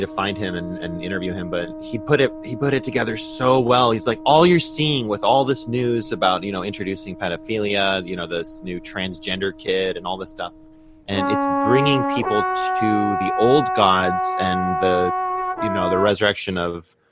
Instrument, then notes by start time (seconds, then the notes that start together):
trombone
0.00 D#4
11.12 C#4
12.24 F#4
15.57 E4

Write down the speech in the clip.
to find him and, and interview him but he put it he put it together so well. He's like all you're seeing with all this news about you know introducing pedophilia you know this new transgender kid and all this stuff and it's bringing people to the old gods and the you know the resurrection of